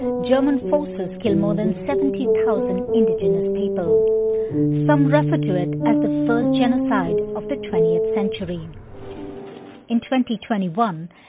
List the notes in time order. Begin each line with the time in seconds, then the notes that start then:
0.00 B3
0.61 F#3
1.26 E3
1.62 F#3
1.90 G3
2.23 A3
2.55 B3
2.87 A3
3.19 G3
3.84 A3
4.50 D3
5.80 D4
6.40 C4
7.05 G#3
7.71 A3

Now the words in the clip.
German forces killed more than 70,000 indigenous people. Some refer to it as the first genocide of the 20th century. In 2021,